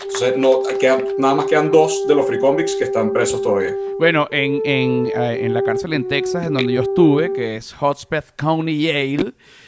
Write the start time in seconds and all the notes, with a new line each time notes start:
0.00 G4
4.29 A4
5.30 G4
5.88 F#4
6.44 G4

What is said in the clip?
Entonces, no, quedan, nada más quedan dos de los free convicts que están presos todavía. Bueno, en, en, eh, en la cárcel en Texas, en donde yo estuve, que es Hotspeth County, Yale,